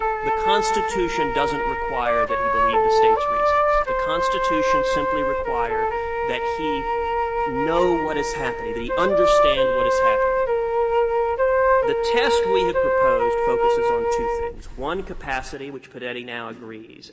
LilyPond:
\new Staff \with { instrumentName = "flute" } { \time 4/4 \tempo 4 = 132 a'2 ais'2~ | ais'8 d''8 cis''4 a'4 d''4~ | d''8 c''2.~ c''8 | ais'8 a'8 ais'2.~ |
ais'2.~ ais'8 c''8 | d''4 c''2 ais'4~ | ais'4 c''4 ais'2 | c''4 ais'2. | }